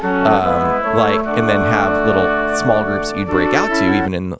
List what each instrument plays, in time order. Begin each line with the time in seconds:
0.00 bassoon F#3, clarinet C#4, oboe F#4, flute A4
0.40 bassoon G#3, clarinet B3, oboe E4, flute B4
0.81 clarinet A3, bassoon A3, flute C#5
1.23 bassoon D3, oboe F#4, flute D5
3.26 bassoon D4, clarinet F#4, oboe A4
3.66 bassoon C#4, clarinet E4, flute E5
3.87 flute F#5